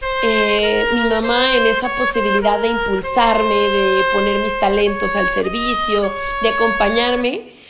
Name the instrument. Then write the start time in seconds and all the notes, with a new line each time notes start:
oboe
0.01 C5
0.61 A#4
1.22 C5
1.83 C#5
2.13 C5
2.41 A#4
3.03 C5
4.85 C#5
5.43 D#5
6.02 C#5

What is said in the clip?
eh, mi mamá en esa posibilidad de impulsarme, de poner mis talentos al servicio, de acompañarme,